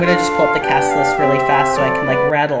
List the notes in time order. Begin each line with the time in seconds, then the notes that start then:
0.00 D4 F4 A4 F5
0.60 B3 D4 G4 G5
0.90 F5
1.17 C4 E5
1.75 F#3 A4 D5
2.03 G#3 B3 B4